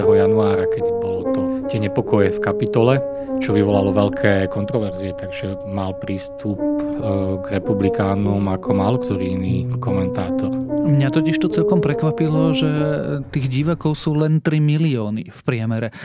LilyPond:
\new Staff \with { instrumentName = "tuba" } { \time 4/4 \tempo 4 = 146 a2 ais4 c'4 | cis'4 gis2 cis'4 | c'8 ais8 c'4 cis'2~ | cis'1 |
d'4 cis'4. b8 ais4 | fis4 b2 b,4 | b4 c'4 d'4 dis'4 | gis4 ais4 c'4 cis'4 | }